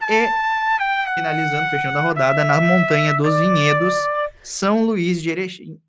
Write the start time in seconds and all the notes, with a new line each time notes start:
0.00 A5
0.79 G5
1.06 F#5
2.15 E5
3.24 D5